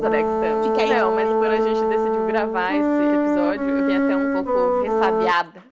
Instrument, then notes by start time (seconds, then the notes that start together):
bassoon
0.00 A3
2.68 D4
3.55 C#4
4.44 B3
4.84 A3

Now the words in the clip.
será que estamos? Fica aí. Não, mas quando a gente decidiu gravar esse episódio, eu fiquei até um pouco ressabiada.